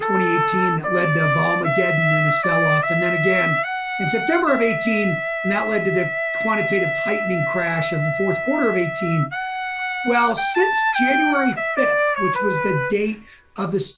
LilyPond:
\new Staff \with { instrumentName = "trumpet" } { \time 4/4 \tempo 4 = 148 a'2 d''2 | e''2 d''4 e''4~ | e''4 fis''2 e''4~ | e''1~ |
e''1~ | e''2. fis''4~ | fis''4. g''8 a''4 g''4 | fis''8 e''8 d''4 cis''8 b'4. | }